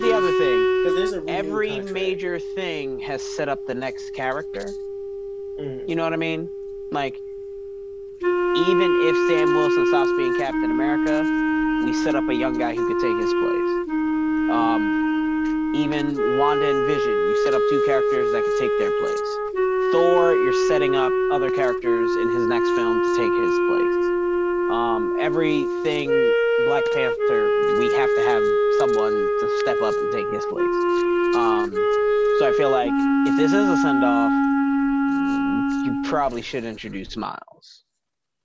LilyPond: \new Staff \with { instrumentName = "clarinet" } { \time 4/4 \tempo 4 = 53 fis'4 g'2.~ | g'2.~ g'16 f'8.~ | f'4~ f'16 dis'2 f'8.~ | f'16 dis'2 gis'4.~ gis'16~ |
gis'4~ gis'16 fis'2 f'8.~ | f'2. ais'4 | gis'2. f'4 | gis'4 cis'2. | }